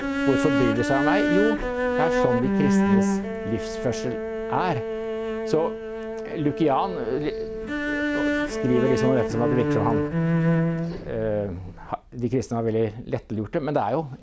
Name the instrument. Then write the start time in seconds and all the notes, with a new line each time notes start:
cello
0.00 C#4
0.76 D4
1.61 B3
2.42 G3
3.22 A3
7.67 D4
8.49 A3
9.29 D3
10.10 E3